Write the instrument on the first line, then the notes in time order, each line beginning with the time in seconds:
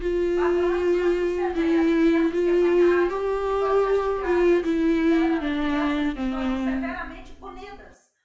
viola
0.00 F4
1.55 E4
2.33 F4
3.09 G4
4.24 F4
4.63 E4
5.40 D4
6.15 C4